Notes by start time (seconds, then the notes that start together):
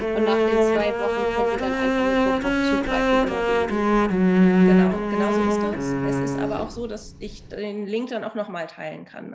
0.00 A3
0.80 A#3
1.59 C4
2.41 C#4
2.87 C4
3.27 A#3
3.69 G#3
4.09 F#3
4.91 G#3
5.74 C#3